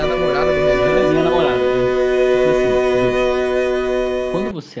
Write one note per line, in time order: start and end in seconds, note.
0.00 4.51 B3
0.00 4.51 F#4
0.00 4.51 B4
0.00 1.14 D5
1.16 4.51 D#5